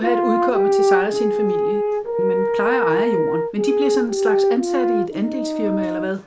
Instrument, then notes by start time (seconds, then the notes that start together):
horn
0.01 F4
0.52 G4
1.02 G#4
2.04 A#4
3.55 G#4
4.08 G4
4.57 F4
5.10 D#4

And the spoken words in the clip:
have et udkomme til sig og sin familie. Man plejer at eje jorden, men de bliver sådan en slags ansatte i et andelsfirma, eller hvad?